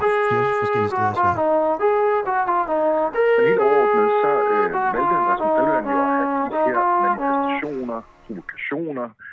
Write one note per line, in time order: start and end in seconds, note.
0.00 0.90 G#4
0.90 1.12 F#4
1.15 1.36 F4
1.36 1.79 D#4
1.79 2.24 G#4
2.25 2.46 F#4
2.46 2.67 F4
2.67 3.12 D#4
3.14 3.58 A#4
3.58 4.70 G#4
4.73 4.95 F#4
4.95 5.39 F4
5.39 5.84 D#4
5.84 6.51 C#4
6.51 6.73 D#4
6.73 7.17 F4
7.17 7.62 C#4